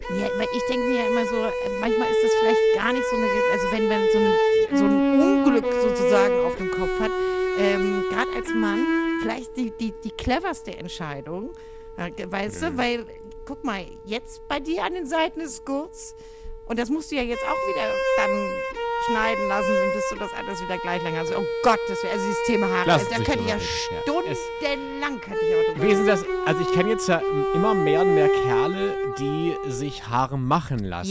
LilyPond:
\new Staff \with { instrumentName = "violin" } { \time 4/4 \tempo 4 = 64 b'2 a'4 b'4 | a'4 cis'4 b4 fis'4~ | fis'4 e'4 a'2~ | a'1~ |
a'2~ a'8 c''4. | ais'8 c''4 ais'2~ ais'8~ | ais'2. a'8 g'8 | fis'4 g'2. | }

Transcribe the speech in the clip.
Ja, weil ich denke mir ja immer so, äh, manchmal ist das vielleicht gar nicht so eine, also wenn man so ein, so ein Unglück sozusagen auf dem Kopf hat, ähm, gerade als Mann, vielleicht die, die, die cleverste Entscheidung, weißt du, weil, guck mal, jetzt bei dir an den Seiten ist kurz und das musst du ja jetzt auch wieder dann schneiden lassen, wenn bis du das alles wieder gleich lang hast. Oh Gott, das wäre, also dieses Thema Haare, also, da könnte ich ja reden. Ja, stundenlang, könnte ich aber drüber reden. das? Also ich kenne jetzt ja immer mehr und mehr Kerle, die sich Haare machen lassen.